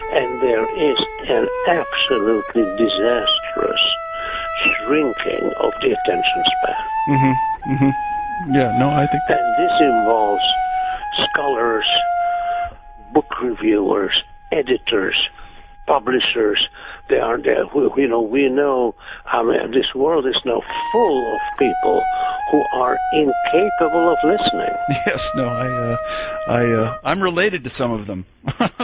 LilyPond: \new Staff \with { instrumentName = "flute" } { \time 4/4 \tempo 4 = 71 a'4. b'8 cis''4 dis''4 | e''2. fis''4 | a''4 gis''4 fis''4 f''4 | fis''4 gis''4 f''4 gis''4~ |
gis''1~ | gis''1~ | gis''8 ais''8 gis''8 fis''4 gis''8 fis''8 f''8~ | f''4.~ f''16 dis''2~ dis''16 | }